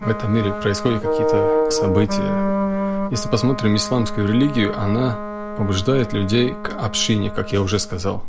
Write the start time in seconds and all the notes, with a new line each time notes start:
0.00 G#3
1.02 D#3
2.07 G3
3.11 G#3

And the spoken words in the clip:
в этом мире происходят какие-то события. Если посмотрим исламскую религию, она побуждает людей к общине, как я уже сказал.